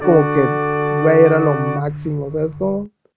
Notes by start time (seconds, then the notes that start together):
0.00 D3 F#4 A4 D5